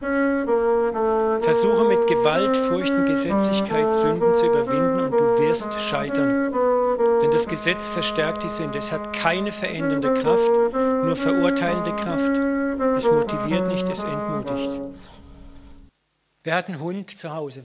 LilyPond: \new Staff \with { instrumentName = "bassoon" } { \time 4/4 \tempo 4 = 129 cis'4 ais4 a4 ais4~ | ais4 c'4 cis'4 g4 | a4 ais4 c'4 ais4 | gis4 cis'4 b4 ais4 |
gis1~ | gis4 cis'8 c'8 ais4 c'4 | cis'4 gis4 cis'4. c'8 | ais8 gis8 fis4 gis4 cis4 | }